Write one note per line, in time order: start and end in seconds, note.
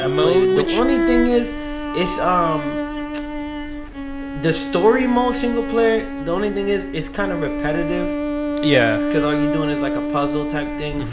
0.00 0.63 F#4
0.65 1.30 E4
1.30 3.91 D4
3.92 7.18 C#4
7.18 11.09 D4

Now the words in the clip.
I mode, played it. which The only thing is, it's um the story mode single player. The only thing is, it's kind of repetitive yeah, because all you're doing is like a puzzle type thing, Mm-hmm.